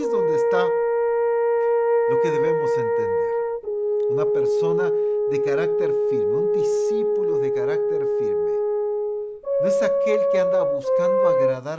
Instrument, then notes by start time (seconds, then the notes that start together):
horn
0.00 A#4
3.63 G#4
9.43 C#5
10.83 C5